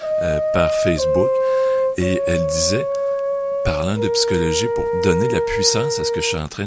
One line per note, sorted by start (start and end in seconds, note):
0.00 0.97 D#5
0.97 1.95 C5
1.99 3.95 C#5
3.95 6.41 A#4